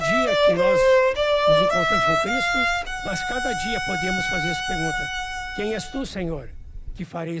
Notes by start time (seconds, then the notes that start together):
0.00 E5
0.26 D5
0.56 C5
1.15 D5
1.70 E5
2.26 F5
2.86 F#5